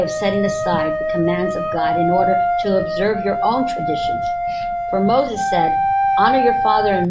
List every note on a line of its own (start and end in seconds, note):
0.00 1.75 D#5
1.75 2.63 F5
2.63 3.07 D#5
3.11 5.31 F5
5.31 7.05 G5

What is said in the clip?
of setting aside the commands of God in order to observe your own traditions. For Moses said, Honor your father and